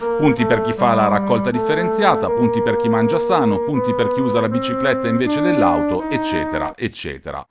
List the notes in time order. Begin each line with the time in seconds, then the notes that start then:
0.00 A#3
0.37 A3
0.77 G3
1.51 A3
2.25 A#3
3.73 B3
4.50 C4
5.24 D4
5.98 D#4